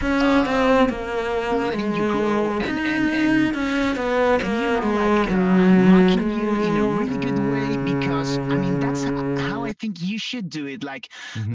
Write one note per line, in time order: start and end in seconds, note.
0.01 0.45 C#4
0.45 0.89 C4
0.89 1.73 A#3
1.73 2.61 G#3
2.67 3.53 D#4
3.53 3.95 C#4
3.95 4.40 B3
4.42 4.82 A#3
4.82 5.26 G#3
5.29 6.17 F#3
6.19 7.06 G#3
7.06 9.71 C#3